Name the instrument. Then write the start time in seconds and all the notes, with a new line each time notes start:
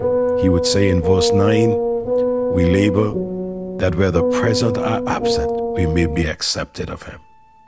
tuba
0.00 B3
1.02 A#3
2.05 B3
3.12 F#3
4.13 B3
5.20 A#3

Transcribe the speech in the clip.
He would say in verse 9, We labor that whether present or absent, we may be accepted of him.